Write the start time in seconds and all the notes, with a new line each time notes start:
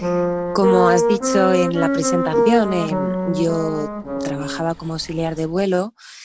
0.00 F3
0.61 A#3
1.19 C4
1.73 C#4
2.00 C4
2.31 A#3
2.62 G#3
2.89 F#3
3.46 G#3
4.03 C#3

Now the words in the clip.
Como has dicho en la presentación, eh, yo trabajaba como auxiliar de vuelo